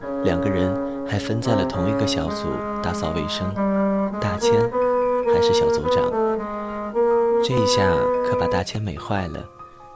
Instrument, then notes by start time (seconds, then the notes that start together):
bassoon
0.02 C#3
1.43 C3
1.70 C#3
2.26 G#3
3.55 G3
4.11 G#3
4.39 A#3
4.70 B3
5.24 A#3
5.82 B3
6.10 A3
6.37 G#3
6.93 A#3
7.48 B3